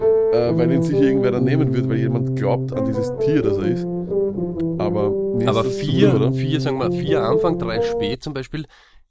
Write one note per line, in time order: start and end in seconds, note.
0.00 0.43 A3
0.46 0.91 E3
0.91 1.35 G3
1.35 2.72 C3
2.73 2.93 C4
2.93 3.16 B3
3.17 3.40 A3
3.42 3.61 G3
3.61 4.07 F3
4.09 4.32 G3
4.36 4.54 F3
4.54 4.77 E3
4.79 4.98 F3
4.98 5.88 G3
5.90 6.81 C3
6.81 7.03 F3
7.06 7.27 G3
7.27 7.47 A3
7.47 7.69 F3
7.74 8.14 A#3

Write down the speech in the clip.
äh, weil ihn sicher irgendwer dann nehmen wird, weil jemand glaubt an dieses Tier, das er ist. Aber Aber vier, früh, oder? vier, sagen wir, vier Anfang, drei spät zum Beispiel,